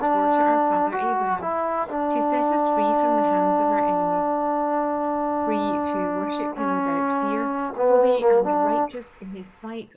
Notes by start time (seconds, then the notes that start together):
0.00 D4
0.92 F#4
1.41 E4
1.88 D4
6.56 C#4
7.76 B3
8.20 A#3
8.43 D4